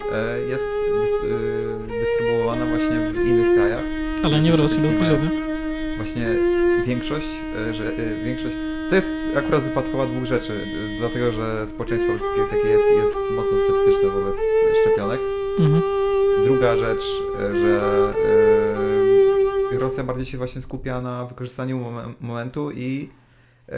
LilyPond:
\new Staff \with { instrumentName = "viola" } { \time 4/4 \tempo 4 = 96 gis'2. ais'4 | dis'4 f'4 dis'2~ | dis'2 f'4 dis'4~ | dis'1~ |
dis'2. f'8 g'8 | gis'4 g'2 a'4 | g'1 | f'8 g'8 a'4 g'2 | }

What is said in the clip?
e, jest dys, e, dystrybuowana właśnie w innych krajach. Ale nie w Rosji bezpośrednio. Właśnie większość, e, że większość. To jest akurat wypadkowa dwóch rzeczy, dlatego że społeczeństwo rosyjskie jest jakie jest, jest mocno sceptyczne wobec szczepionek. Mhm. Druga rzecz, że Rosja bardziej się właśnie skupia na wykorzystaniu momen- momentu i